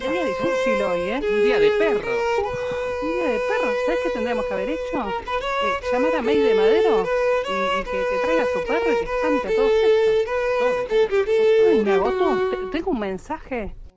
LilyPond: \new Staff \with { instrumentName = "violin" } { \time 4/4 \tempo 4 = 149 c''2. gis'4~ | gis'4 ais'4 b'2~ | b'1~ | b'8 ais'8 b'8 cis''4 b'4 a'8~ |
a'4. b'4 cis''4 b'8~ | b'4. ais'4 b'4 a'8~ | a'4. b'4. a'8 g'8 | a'4. g'8 fis'2 | }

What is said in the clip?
Qué día pasó? difícil hoy, ¿eh? Un día de perros. Un día de perros. ¿Sabes qué tendríamos que haber hecho? Eh, llamar a May de Madero y, y que, que traiga a su perro y que espante a todos estos. Todo de perros, por favor. Ay, me agotó. Te- tengo un mensaje.